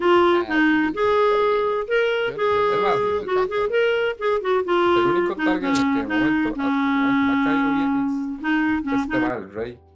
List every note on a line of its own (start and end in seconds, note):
0.00 0.47 F4
0.47 0.93 D#4
0.94 1.87 G#4
1.87 2.34 A#4
2.35 3.24 G#4
3.24 3.47 F#4
3.48 3.69 G#4
3.69 4.16 A#4
4.18 4.41 G#4
4.41 4.64 F#4
4.64 5.34 F4
5.35 5.58 D#4
5.59 6.05 C#4
6.06 6.53 D#4
6.55 8.40 C#4
8.40 8.82 D#4
8.82 9.05 C#4
9.07 9.30 D#4